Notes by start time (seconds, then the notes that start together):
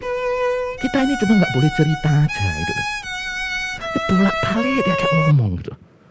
0.01 B4
0.77 F#5
2.28 G#5
3.02 F#5
3.80 E5
4.56 C#5